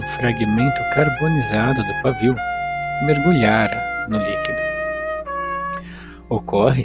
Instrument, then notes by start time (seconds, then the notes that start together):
trumpet
0.00 G#5
0.58 F5
1.16 G#5
2.05 F#5
2.36 F5
4.11 D#5
5.25 C#5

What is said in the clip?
fragmento carbonizado do pavio, mergulhara no líquido. Ocorre